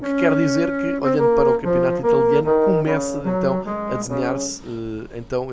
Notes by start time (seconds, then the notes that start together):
0.00 C#4
1.02 C4
1.18 A#3
1.64 F3
2.02 A#3
2.44 D#3
2.84 C#3
3.24 F#3
3.64 G#3
4.08 C#3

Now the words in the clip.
que quer dizer que, olhando para o campeonato italiano, começa então a desenhar-se uh, então